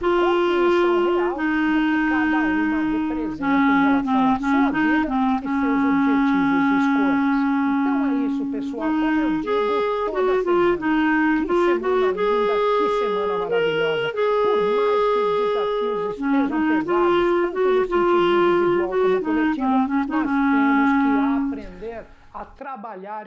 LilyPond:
\new Staff \with { instrumentName = "clarinet" } { \time 4/4 \tempo 4 = 89 f'2 dis'2~ | dis'4 cis'4 c'8 cis'8 dis'8 c'8 | cis'1~ | cis'4 dis'4 gis'4 fis'8 f'8 |
dis'4 f'8 fis'8 gis'2 | ais'4 gis'2. | cis'8 dis'8 f'4 fis'8 f'4. | fis'8 dis'8 c'8 cis'16 dis'16 cis'2 | }